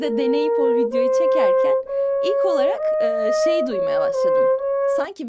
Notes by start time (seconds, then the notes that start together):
0.00 A#4
0.91 C5
1.85 C#5
2.77 D#5
3.70 C#5
4.13 C5
4.58 C#5